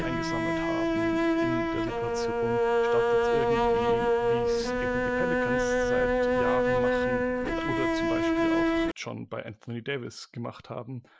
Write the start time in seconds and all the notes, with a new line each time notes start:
0.00 E4
1.87 A#3
4.64 B3
7.48 E4